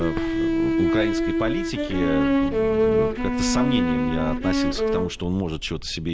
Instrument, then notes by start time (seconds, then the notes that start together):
viola
0.00 E4
1.74 D4
1.91 C#4
2.52 A3
3.17 B3
4.42 C#4
4.77 A3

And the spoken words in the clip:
украинской политике м, как-то с сомнением я относился к тому, что он может что-то себе